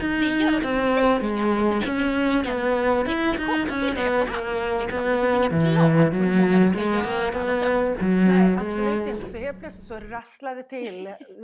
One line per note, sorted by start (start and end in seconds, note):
0.00 0.61 D#4
0.63 1.20 C4
1.20 1.81 G#3
1.85 2.44 C#4
2.44 3.05 B3
3.05 3.36 E4
3.37 3.68 D#4
3.69 3.95 C#4
3.95 4.26 B3
4.27 4.89 A#3
4.90 5.50 B3
5.50 6.12 E3
6.12 6.73 F#3
6.73 7.04 G#3
7.04 7.32 A#3
7.32 7.94 B3
8.00 8.58 F#3
8.58 9.19 G#3